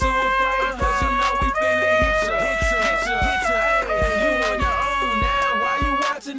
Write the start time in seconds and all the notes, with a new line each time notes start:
0.00 C5
0.78 C#5
1.54 D#5
2.29 E5
3.06 F#5
3.44 E5
3.87 D#5
4.59 C#5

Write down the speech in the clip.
you afraid. Uh-huh. Cause you know we finna hit ya. Hit ya, hit ya, hit ya. Hey, you on your own now. Why you watching